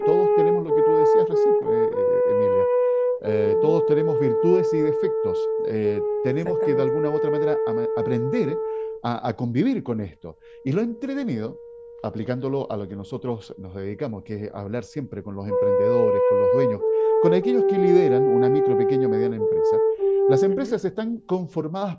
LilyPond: \new Staff \with { instrumentName = "horn" } { \time 4/4 \tempo 4 = 93 gis'4 a'4 gis'8 a'8 b'4~ | b'4 a'2.~ | a'4 gis'4 a'2~ | a'2 ais'2~ |
ais'1~ | ais'1 | b'2 a'4 g'4~ | g'2 a'4 g'4 | }